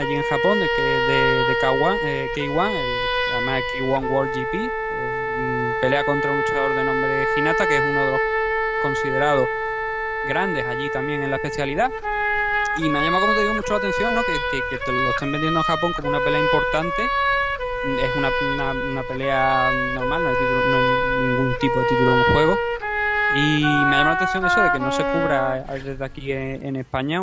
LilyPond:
\new Staff \with { instrumentName = "oboe" } { \time 4/4 \tempo 4 = 75 ais'2. b'4~ | b'4 a'2.~ | a'1~ | a'2. gis'4 |
cis''4 b'4. cis''8 dis''4 | b'4 cis''4 b'2 | cis''4 b'2 ais'4~ | ais'8 gis'4 fis'4 f'8 cis'4 | }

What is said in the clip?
allí en Japón, de, que, de, de K1, eh, K1, el, además K1 World GP. eh, pelea contra un luchador de nombre Hinata, que es uno de los considerados grandes allí también en la especialidad. Y me ha llamado, como te digo, mucho la atención ¿no? que, que, que te lo estén vendiendo en Japón como una pelea importante. Es una, una, una pelea normal, no hay, título, no hay ningún tipo de título en juego. Y me llama la atención eso de que no se cubra desde aquí en, España